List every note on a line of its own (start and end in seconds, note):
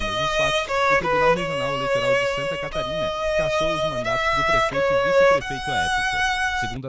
0.00 0.67 D#5
0.67 1.01 C#5
1.03 1.36 B4
1.36 2.71 C#5
2.72 4.04 D#5
4.04 4.71 E5
4.73 5.40 C#5
5.41 6.75 F#5